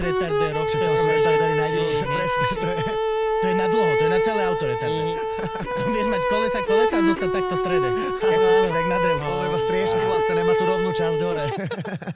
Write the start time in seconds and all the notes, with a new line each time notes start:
0.02 F#4
0.27 G#4
0.52 A4
2.04 B4
2.55 A4
5.65 B4
6.66 A4
6.91 E4
7.18 F#4
8.20 A4
8.69 B4
9.24 A4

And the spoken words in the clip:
retardéroch. Však tam sú retardery najdivšie, presne. To je. To je na dlho, to je na celé auto retardér. To vieš mať kolesa, kolesa a zostať takto v strede. Jak, na drevku. On iba striežku vlastne, nemá tú rovnú časť hore.